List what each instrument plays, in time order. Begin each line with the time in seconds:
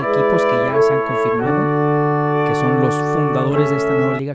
0.00 tuba G#3, trombone E4, horn B4, trumpet D5
0.70 tuba A3, horn A4, trumpet C#5
1.39 tuba D3, trombone F#4, trumpet D5
3.50 tuba A3, trombone C#4, trumpet E5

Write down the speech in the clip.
equipos que ya se han confirmado, que son los fundadores de esta nueva liga.